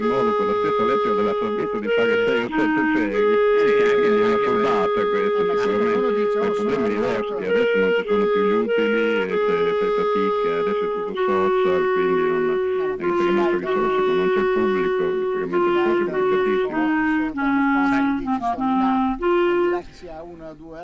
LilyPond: \new Staff \with { instrumentName = "clarinet" } { \time 4/4 \tempo 4 = 97 gis'2. ais'4 | dis'4 gis'2.~ | gis'1 | ais'4 gis'4 ais'4 gis'4~ |
gis'2 fis'2~ | fis'4 f'4 fis'2~ | fis'4 f'4 fis'4 dis'4 | cis'4. c'16 ais16 c'4 f'4 | }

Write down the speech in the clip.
in modo con la stessa lettera dell'alfabeto di fare 6 o 7 serie. Sì, anche- quindi è una anche furbata questa Eh, ma sì, sicuramente. uno dice, Ma oh, il problema sono è diverso, che adesso non ci sono più gli utili, e c'è- fai fatica, adesso è tutto social, quindi non, ma il da risorse, uno- non c'è il pubblico, il Se vai risorse è complicatissimo. sponsor, da uno sponsor Sai- gli dici sono in A, al di là che sia A1, A2,